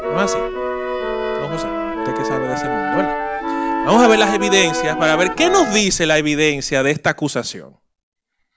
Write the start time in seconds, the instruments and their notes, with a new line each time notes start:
0.00 bassoon A#3, clarinet F#4, oboe C#5, flute E5
0.52 bassoon B3, oboe B4, flute D#5
0.99 bassoon A3
1.44 bassoon G#3, clarinet E4, flute E5
1.94 bassoon A3, oboe A4, flute C#5
2.43 bassoon D3, clarinet D4, flute F#5
2.92 bassoon D4
3.18 flute G5
3.39 bassoon C#4, clarinet E4, flute A5
3.89 bassoon B3, oboe B4, flute G5
4.12 bassoon A3, oboe C#5
4.35 bassoon B3, oboe B4, flute F#5
4.84 bassoon B2, clarinet D#4
5.12 oboe A4
5.34 bassoon E3, clarinet B3, oboe G#4, flute E5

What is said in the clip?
¿No es así? No, José, usted que sabe de ese mundo, ¿verdad? Vamos a ver las evidencias para ver qué nos dice la evidencia de esta acusación.